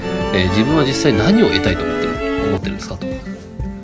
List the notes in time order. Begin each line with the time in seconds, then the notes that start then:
0.00 F#3 A4 D5 A5
0.23 G3
0.46 A3 G4 C#5
0.65 B3 F#4 D5
0.87 C#4 E4 A4
1.11 G5
1.31 D4 F#5
1.73 B3 G#4 E5
2.18 C#4 A4